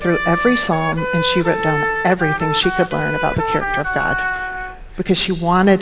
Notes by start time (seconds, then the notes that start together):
0.00 D5
0.71 C#5
0.96 B4
1.44 A4
2.19 G4
2.39 A4
2.62 F#4
2.90 B4
3.37 A4
3.60 G4
3.83 F#4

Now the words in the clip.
through every psalm and she wrote down everything she could learn about the character of God because she wanted